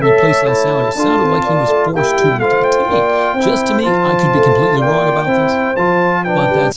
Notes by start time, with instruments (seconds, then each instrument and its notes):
0.00 tuba A3, trombone A4, horn C#5, trumpet E5
0.46 trombone E4, trumpet A5
0.95 tuba D4, trombone F4, horn A4
1.22 tuba C4
1.43 tuba A#3, horn D5
1.66 tuba A3
1.90 tuba A#3, trombone E4, horn G4, trumpet G5
2.18 tuba G3
2.38 tuba A3, trombone F4, horn C5, trumpet F5
2.63 trumpet G5
2.88 tuba A#3, horn D5
3.33 tuba C4, trombone E4, horn C5
3.83 tuba F3, trombone F4, trumpet A5
4.33 tuba A3
4.76 horn D5, trumpet G5
4.83 tuba A#3
5.24 tuba C4, trombone E4, horn C5
5.76 tuba F3, trombone F4, trumpet A5
6.24 trombone D4, horn B4, trumpet G5
6.49 tuba G3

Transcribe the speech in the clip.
replace that salary. It sounded like he was forced to retire. To me, just to me, I could be completely wrong about this, but that's